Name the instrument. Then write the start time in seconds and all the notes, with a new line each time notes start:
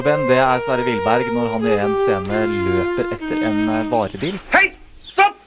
violin
0.00 C5
0.45 A#4
1.59 G#4
1.81 G4
2.30 F4
3.19 D#4